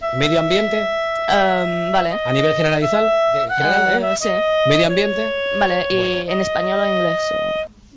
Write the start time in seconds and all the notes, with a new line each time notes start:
0.01 E5
2.09 D#5
2.80 E5
3.48 F#5
4.01 E5
4.20 D#5
4.87 C#5
6.27 D#5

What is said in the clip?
medio ambiente, Um, vale. a nivel generalizal, eh, general, Eh, ¿eh? Sí. Medio ambiente, Vale, ¿y Bueno. en español o en inglés? o-